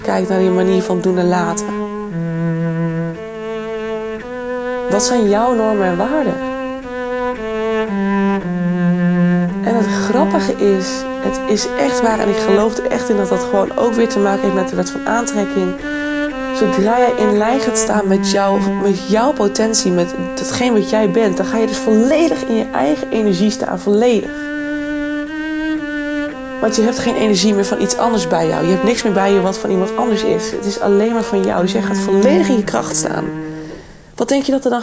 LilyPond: \new Staff \with { instrumentName = "cello" } { \time 4/4 \tempo 4 = 57 a4 gis4 e4 a4 | b4 c'4. b8 a8 g8 | f4 g4 c'4 b8 a8 | b4 c'4 cis'4 d'8 c'8 |
b8 a8 g4 c'2~ | c'2. d'4 | dis'8 d'8 c'4 b4 c'8 ais8 | a4 ais4 g4 dis4 | }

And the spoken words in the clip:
kijkt naar die manier van doen en laten? Wat zijn jouw normen en waarden? En het grappige is, het is echt waar en ik geloof er echt in dat dat gewoon ook weer te maken heeft met de wet van aantrekking. Zodra jij in lijn gaat staan met, jou, met jouw potentie, met datgene wat jij bent, dan ga je dus volledig in je eigen energie staan. Volledig. Want je hebt geen energie meer van iets anders bij jou. Je hebt niks meer bij je wat van iemand anders is. Het is alleen maar van jou. Dus jij gaat volledig in je kracht staan. Wat denk je dat er dan